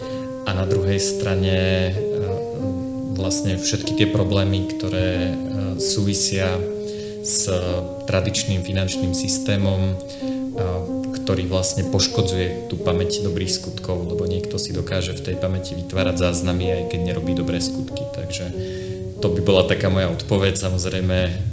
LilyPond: \new Staff \with { instrumentName = "tuba" } { \time 4/4 \tempo 4 = 94 c'4 g2 gis8 ais8 | c'4 d'4 dis'2 | c'4 g4 gis2 | cis'2 c'4 cis'4 |
c'8 ais8 c'4 cis'8 c'8 ais4 | gis4 fis4 gis4 cis4 | cis'4 c'4 ais4 c'4 | cis'4 fis4 gis4 cis4 | }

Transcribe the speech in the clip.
a na druhej strane vlastne všetky tie problémy, ktoré súvisia s tradičným finančným systémom, ktorý vlastne poškodzuje tú pamäť dobrých skutkov, lebo niekto si dokáže v tej pamäti vytvárať záznamy, aj keď nerobí dobré skutky. Takže to by bola taká moja odpoveď. Samozrejme,